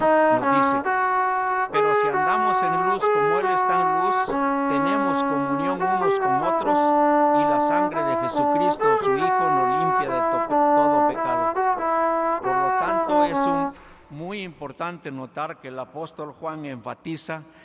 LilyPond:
\new Staff \with { instrumentName = "trombone" } { \time 4/4 \tempo 4 = 140 dis'4 cis'4 fis'2 | gis'4 fis'2 gis'4 | fis'2 cis'2~ | cis'4. fis'8 g'8 fis'8 e'8 d'8~ |
d'2~ d'8 e'4 d'8~ | d'8 a'8 g'8 fis'2 e'8~ | e'8 d'4. e'4 fis'8 e'8~ | e'4 fis'4 e'8 d'8 cis'4 | }